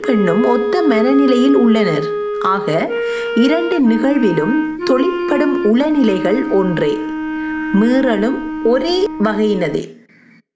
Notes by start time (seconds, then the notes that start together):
0.00 G#4
2.86 A#4
3.82 D#4
4.77 F4
5.74 D#4